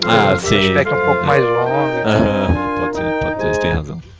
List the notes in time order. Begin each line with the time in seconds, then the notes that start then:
0.00 F3 C4 A4 F5
0.41 G3 G4 A#4 E5
0.83 A3 F4 C5 F5
1.25 A#3 A#4 D5
1.65 D#4 G5
1.92 C#4
2.09 C4 C5 G#5
2.50 D4 F4 A#4
2.93 D#4 G5
3.35 G#3 C5 G#5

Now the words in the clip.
Ah, um sim. flashback um pouco Uhum. mais longo e tal. Pode ser, pode ser, você tem razão.